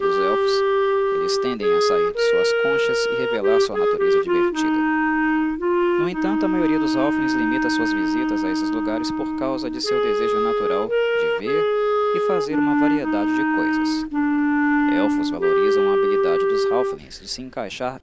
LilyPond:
\new Staff \with { instrumentName = "clarinet" } { \time 4/4 \tempo 4 = 113 g'2. gis'4 | ais'2~ ais'8 g'8 gis'8 g'8 | f'8 dis'2 f'4 dis'8~ | dis'1~ |
dis'2~ dis'8 gis'4.~ | gis'8 ais'4 gis'2 d'8~ | d'8 dis'2 d'4.~ | d'4 g'2. | }